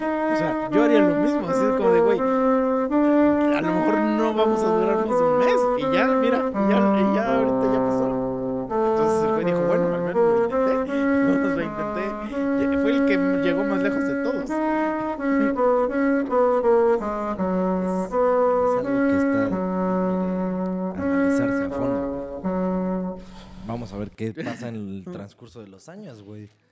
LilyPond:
\new Staff \with { instrumentName = "bassoon" } { \time 4/4 \tempo 4 = 83 dis'4 d'4 c'8 ais8 c'4 | d'4 dis'4 a4 b4 | c'4 g4 c2 | a4 f4 ais8 c'8 cis'4 |
gis4 cis'2. | dis'4 cis'8 b8 cis'8 b8 ais8 gis8 | fis4 b4 cis'4 fis4~ | fis4 cis'4 cis4 fis4 | }